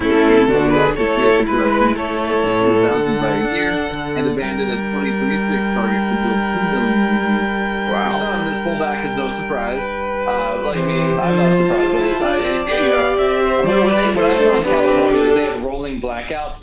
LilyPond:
<<
  \new Staff \with { instrumentName = "violin" } { \time 4/4 \tempo 4 = 123 a'4. b'8 cis''4 b'4 | cis''2 fis''2~ | fis''4 g''2.~ | g''1~ |
g''1~ | g''2. a''4~ | a''2 g''8 f''8 e''4 | d''4 c''4 b'4 a'4 | }
  \new Staff \with { instrumentName = "violin" } { \time 4/4 e'4 fis'8 gis'8 a'4 b'4 | a'1~ | a'4 ais'2.~ | ais'1~ |
ais'1 | b'2 c''2~ | c''4 d''2~ d''8 c''8~ | c''8 b'8 a'4 g'2 | }
  \new Staff \with { instrumentName = "viola" } { \time 4/4 cis'4 d'4 e'2~ | e'2 d'2~ | d'1~ | d'1~ |
d'1~ | d'2 g'4 f'4~ | f'2 g'2~ | g'8. f'16 e'8 d'16 c'16 d'2 | }
  \new Staff \with { instrumentName = "cello" } { \time 4/4 a4 d4 a4 gis4 | a4 a,4 d4 d'4 | d4 g2.~ | g1~ |
g1~ | g2 e4 f4 | f'8 e'8 d'8 c'8 b4 c'4 | g4 a4 b8 c'8 d'4 | }
>>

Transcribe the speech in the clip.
hit annual electric vehicle production of 600,000 by a year, and abandoned a 2026 target to build 2 million EVs. Wow. For some, this pullback is no surprise. Uh, like me, I'm not surprised by this. I, you know, when, when they when I saw in California that they had rolling blackouts